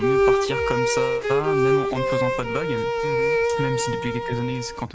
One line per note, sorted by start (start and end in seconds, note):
0.00 0.48 G4
0.48 1.21 A#4
1.22 1.43 G#4
1.43 1.92 G4
1.95 2.42 C5
2.42 4.82 A#4